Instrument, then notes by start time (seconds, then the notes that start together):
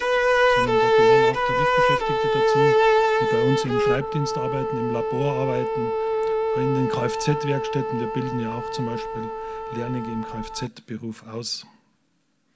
violin
0.00 B4
0.67 A4
1.33 B4
1.99 A4
3.68 G#4
4.00 A4